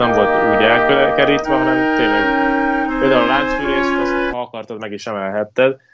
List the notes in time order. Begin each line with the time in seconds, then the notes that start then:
0.00 D#3 A#3 G4 D#5
1.42 D#4 A#4 G5
2.17 C#4
2.86 C4 C5 G#5
3.60 C#4 F4 C#5
3.98 B4